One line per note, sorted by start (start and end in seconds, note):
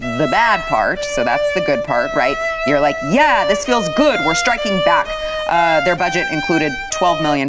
0.01 0.95 E5
0.95 1.87 D5
1.87 3.16 E5
3.16 3.63 D5
3.65 4.11 D#5
4.11 4.57 F5
4.57 5.04 D5
5.05 5.52 D#5
5.52 5.97 F5
5.97 6.90 G5
6.90 7.37 D#5